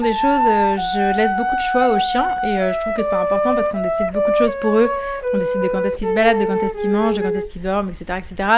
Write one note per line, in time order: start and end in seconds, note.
0.00 0.75 A5
0.75 2.59 F#5
2.59 2.97 E5
2.97 3.72 D5
3.73 4.10 E5
4.12 4.46 D5
4.46 5.21 C#5
5.22 5.97 B4
6.01 6.73 A4
6.73 7.48 G#4